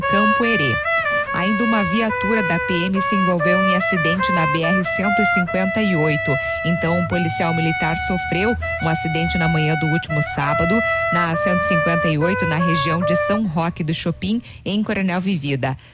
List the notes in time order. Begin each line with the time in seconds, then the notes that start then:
0.01 C#5
0.42 D5
0.84 E5
1.04 D5
1.26 C#5
2.08 B4
2.94 C#5
3.39 D5
3.79 E5
3.96 D5
4.18 C5
4.62 D5
4.84 E5
5.02 F5
5.47 E5
7.10 F#5
8.61 E5
8.79 F#5
10.09 E5
10.25 F#5
10.39 G5
10.46 E5
11.32 D5
12.20 B4
12.57 C#5
13.01 D5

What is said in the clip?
Campo Herê. Ainda uma viatura da PM se envolveu em acidente na BR 158. Então, um policial militar sofreu um acidente na manhã do último sábado na 158 na região de São Roque do Chopin, em Coronel Vivida.